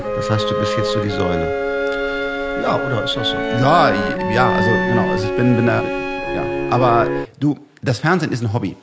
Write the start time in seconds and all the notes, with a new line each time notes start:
0.00 G#3 G#4 C5 D#5
1.07 C#4 C#5 F5
3.12 A3 C#4 F#5
3.60 G#3
4.14 F#3 F#4 A5
5.18 C#4 G#5
6.24 C#3 F4
6.74 B4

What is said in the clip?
Das heißt, du bist jetzt so die Säule. Ja, oder ist das so? Ja, ja, also genau. Also ich bin, bin da, ja. Aber du, das Fernsehen ist ein Hobby.